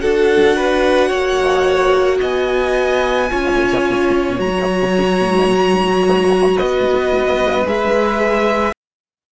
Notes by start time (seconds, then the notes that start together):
0.00 D4 F#4 A4 F#5
0.56 B4
1.08 A#3 C#5
2.20 B3 D#5 G#5
3.29 C#4 F4 C#5
4.36 F#3 F#4 A#5
6.55 B3 B4 D#5
7.65 G#3 G#4 E5